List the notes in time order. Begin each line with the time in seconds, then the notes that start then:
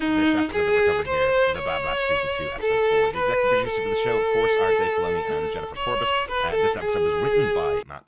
0.00 D#4
0.52 G#4
1.05 C5
1.55 C#5
2.61 A4
3.13 B4
3.65 A4
5.75 C#5
6.28 B4
6.51 A4
6.80 G#4